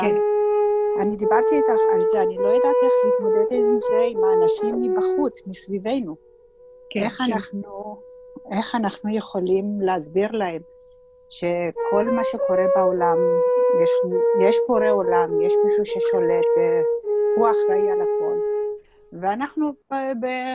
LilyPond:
\new Staff \with { instrumentName = "horn" } { \time 4/4 \tempo 4 = 102 gis'2 a'2 | b'4. a'8 gis'8 b'8 a'8. gis'16 | fis'4 b'2.~ | b'1~ |
b'1 | ais'8 c''8 cis''4 b'2 | ais'4 b'8 ais'8 gis'4 ais'4~ | ais'4 gis'2. | }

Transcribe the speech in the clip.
כן. אני דיברתי איתך על זה, אני לא יודעת איך להתמודד עם זה עם האנשים מבחוץ, מסביבנו. כן, איך, כן. אנחנו, איך אנחנו יכולים להסביר להם שכל מה שקורה בעולם, יש, יש בורא עולם, יש מישהו ששולט, והוא אחראי על הכל. ואנחנו